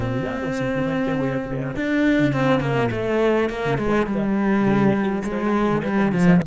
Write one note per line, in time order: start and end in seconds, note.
0.00 1.75 C4
1.76 2.32 D4
2.32 2.60 C4
2.60 2.89 A#3
2.91 3.49 A3
3.49 3.78 A#3
3.78 4.06 G#3
4.06 5.22 G3
5.24 5.82 G#3
5.83 6.11 G3
6.11 6.41 F3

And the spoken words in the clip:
bailar o simplemente voy a crear una, una cuenta de Instagram y voy a comenzar a